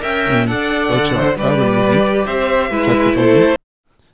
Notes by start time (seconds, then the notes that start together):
0.00 C#4 A#4 E5 G5
0.46 D4 A4 D5 F#5
0.92 D3
1.15 C5
1.35 G3 G4 B4 D5
2.25 C4 C5 E5
2.70 G#3 E4 B4
3.14 A3 A4 C5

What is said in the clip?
in deutscher Urban Musik, stattgefunden.